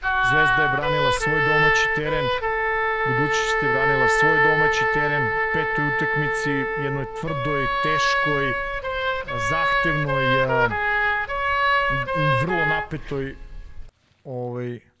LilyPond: \new Staff \with { instrumentName = "oboe" } { \time 4/4 \tempo 4 = 149 fis'2 b'4 a'4~ | a'4 b'4 a'2~ | a'1~ | a'1~ |
a'2 cis''2~ | cis''2 c''4 cis''4~ | cis''4 c''4 ais'8 gis'4. | cis''2 c''4 gis'4 | }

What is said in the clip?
Zvezda je branila svoj domaći teren, budućnost je branila svoj domaći teren, petoj utakmici, jednoj tvrdoj, teškoj, zahtevnoj, vrlo napetoj ovaj,